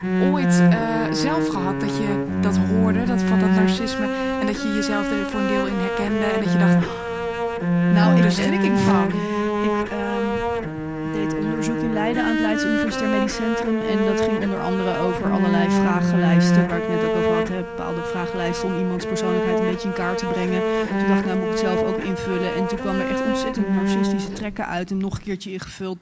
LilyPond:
\new Staff \with { instrumentName = "cello" } { \time 4/4 \tempo 4 = 79 fis8 f8 dis4 cis4 fis,4 | fis4 c'4 cis'4 c'8 ais8 | a8 f8 ais4 f4 g4 | gis4 ais4 dis2 |
dis'8 d'8 c'8 ais8 a4 ais4 | g4 f4 a4 ais4~ | ais4 a4 ais4 a8 g8 | a4 ais4 c'4 g4 | }